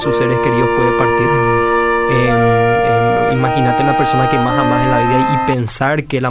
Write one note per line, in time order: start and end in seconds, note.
0.00 3.33 A#3
0.00 2.23 F4
0.00 3.33 D5
0.00 2.24 A#5
2.24 4.46 A#4
2.24 3.35 F5
3.33 4.44 D#4
3.33 5.53 D#5
3.33 4.46 G5
4.46 5.02 D4
4.46 5.53 C5
4.46 5.53 A5
5.03 5.53 C4